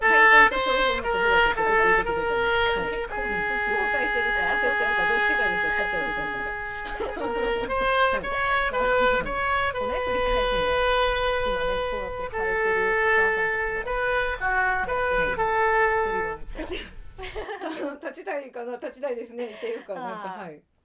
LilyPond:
\new Staff \with { instrumentName = "oboe" } { \time 4/4 \tempo 4 = 117 a'4 c''4 ais'4 a'4 | ais'2 gis'2~ | gis'1~ | gis'2 ais'4 c''4 |
cis''4 b'4 cis''4 b'4~ | b'1 | a'2. b'4 | fis'4 b'4 a'2 | }